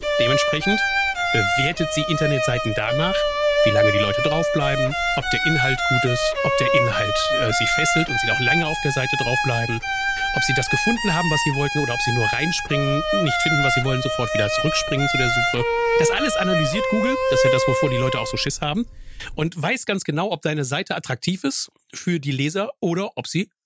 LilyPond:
\new Staff \with { instrumentName = "violin" } { \time 4/4 \tempo 4 = 104 d''4 g''4 f''4 dis''4~ | dis''4 d''2. | dis''8 f''8 fis''4 f''8 dis''8 cis''4 | dis''4 f''4 g''4 gis''4~ |
gis''4 g''4. gis''8 ais''4 | gis''2 dis''4 f''4 | dis''2 f''4 ais'4 | dis''4 c''2. | }